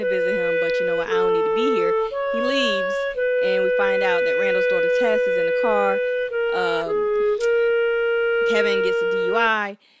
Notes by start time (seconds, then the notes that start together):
0.00 B4
1.07 A4
2.11 C#5
3.15 B4
6.30 A#4
6.85 G#4
7.37 A#4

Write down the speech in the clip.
to visit him, but you know what? I don't need to be here. He leaves, and we find out that Randall's daughter Tess is in the car. Uh, Kevin gets a DUI